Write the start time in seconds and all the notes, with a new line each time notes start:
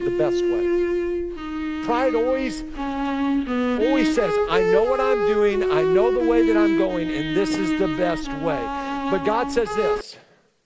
0.00 F4
1.36 D#4
2.76 C#4
3.46 B3
3.81 D#4
4.15 G#4
4.50 A4
4.84 G#4
5.50 F#4
6.19 E4
6.88 D#4
8.24 C#4
9.65 G#4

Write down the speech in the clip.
the best way. Pride always, always says, I know what I'm doing, I know the way that I'm going, and this is the best way. But God says this